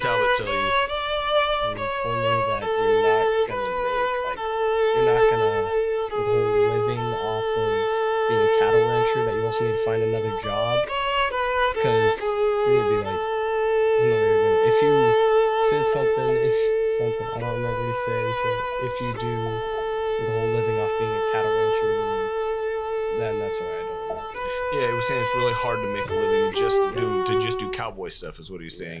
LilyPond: \new Staff \with { instrumentName = "violin" } { \time 4/4 \tempo 4 = 69 b'8 cis''8 d''4 cis''4 a'4 | b'4 a'2 gis'4 | a'1 | d''8 cis''8 b'8 a'8 gis'4 a'4~ |
a'1 | b'2 a'2~ | a'1 | b'2 a'8 g'8 fis'4 | }